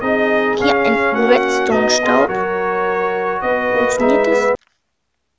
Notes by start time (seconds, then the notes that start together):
0.00 C4 D#4 G#4 D#5
0.59 C#4 F5
1.13 A#3 F#4 F#5
1.71 B3 D#4 D#5
2.04 F4 G#4
2.27 F#3 F#4 A#4 C#5
3.41 B3 B4 D#5
3.73 A#3
3.98 G#3 D#4 E5
4.29 B3